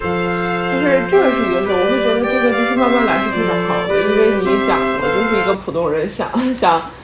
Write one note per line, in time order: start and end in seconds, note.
0.00 1.13 F3
0.00 1.11 A4
0.00 1.65 C5
0.00 1.10 F5
1.10 1.67 C4
1.10 3.33 G4
1.10 1.66 E5
1.65 2.23 G3
1.65 2.20 B4
1.65 2.22 D5
2.22 2.78 B3
2.22 2.76 D5
2.22 2.50 G5
2.52 2.76 F5
2.76 3.33 C4
2.76 3.87 C5
2.76 3.31 E5
3.31 3.86 F3
3.31 3.90 A4
3.31 4.42 D5
3.86 4.42 G3
3.86 5.00 G4
3.86 4.44 B4
4.43 4.99 C4
4.43 5.54 C5
4.43 5.00 E5
5.00 5.28 B3
5.00 5.54 A4
5.00 5.54 F5
5.29 5.54 A3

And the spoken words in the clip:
就是这个是一个事儿，我会觉得这个就是慢慢来是非常好的，因为你讲了就是一个普通人想想